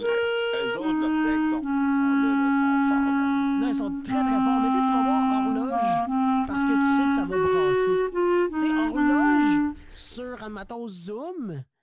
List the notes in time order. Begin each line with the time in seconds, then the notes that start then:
0.00 A#4
0.79 D#4
1.60 C#4
4.07 C4
5.68 A#3
6.06 C4
6.48 C#4
7.28 F#4
8.12 F4
8.49 D#4
8.92 D4